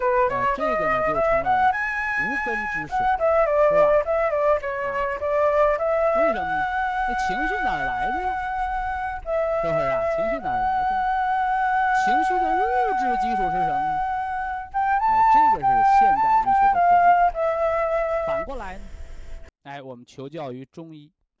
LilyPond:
\new Staff \with { instrumentName = "flute" } { \time 4/4 \tempo 4 = 104 b'8 cis''8 dis''4 e''8 fis''8 gis''4~ | gis''4 fis''8 e''8 d''4 e''8 d''8 | cis''4 d''4 e''4 fis''4~ | fis''1 |
e''2 fis''2~ | fis''1~ | fis''4. g''8 a''4 g''4 | a''8 g''8 f''4 e''2 | }